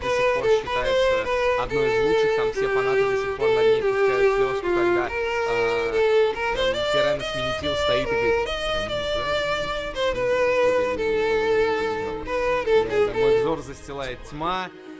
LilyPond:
\new Staff \with { instrumentName = "violin" } { \time 4/4 \tempo 4 = 142 b'4 a'8 b'8 c''4 b'4 | a'2 g'2 | a'4 g'2 f'4 | ais'2 a'4 ais'8 c''8 |
d''4 dis''4 d''4 ais'4 | dis''4 d''2~ d''8 c''8 | b'2 a'2~ | a'4 b'4 a'8 gis'8 a'4 | }